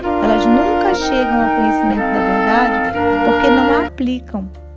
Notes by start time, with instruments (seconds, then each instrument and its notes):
0.00 bassoon D4, clarinet F4, oboe A#4, flute F5
0.97 bassoon D#4, clarinet D#4, flute G5
1.96 clarinet C4, oboe A4, flute F5
2.93 bassoon A#3, clarinet D4, oboe A#4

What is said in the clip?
Elas nunca chegam ao conhecimento da verdade porque não a aplicam.